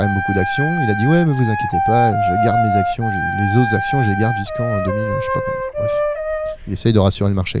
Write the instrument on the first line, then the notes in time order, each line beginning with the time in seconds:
flute
0.00 G5
1.28 G#5
1.72 G5
2.11 F5
2.99 G5
4.46 D#5
4.86 C5
5.73 D5
6.15 D#5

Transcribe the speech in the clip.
même beaucoup d'actions. Il a dit ouais, mais vous inquiétez pas, je garde mes actions, les autres actions, je les garde jusqu'en 2000, je sais pas combien. Bref, il essaye de rassurer le marché